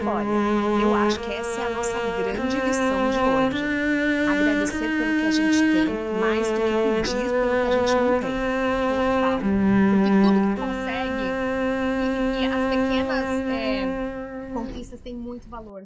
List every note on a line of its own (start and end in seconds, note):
0.00 1.16 G#3
1.16 2.33 A#3
2.37 3.51 C4
3.51 4.69 D4
4.70 5.87 D#4
5.87 7.04 A3
7.05 8.22 B3
8.22 9.40 C4
9.41 10.56 G3
10.56 14.68 C4